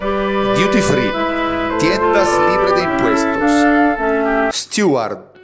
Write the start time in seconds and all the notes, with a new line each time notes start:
0.00 G3 G4 B4 D5
1.12 G#3 E4 E5
1.69 A3 C5
1.98 F4 A4
2.25 B3 D5
2.54 G4
2.69 G4
2.79 E4 E5
2.86 C#4
3.11 A4
3.37 D4 F5
3.97 A3 C#4 E5
4.24 G4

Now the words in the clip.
duty free, tiendas libre de impuestos, steward,